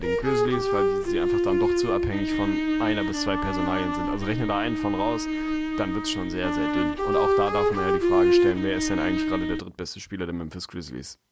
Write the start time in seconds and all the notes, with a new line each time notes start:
0.03 A#4
0.23 G#4
0.50 G4
1.05 F4
2.10 D#4
3.13 D4
4.21 D#4
6.42 D4
6.97 G4
7.47 G#4
7.75 G4
8.01 F4
8.56 D#4